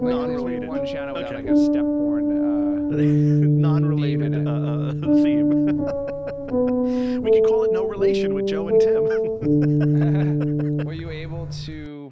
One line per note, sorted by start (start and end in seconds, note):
0.00 0.71 B3
0.71 1.43 C#4
1.47 2.90 D4
2.90 5.04 D3
5.04 5.76 D4
5.78 6.50 C#4
6.50 7.23 B3
7.23 7.95 A3
7.97 8.67 G3
8.67 9.40 A3
9.42 10.86 D3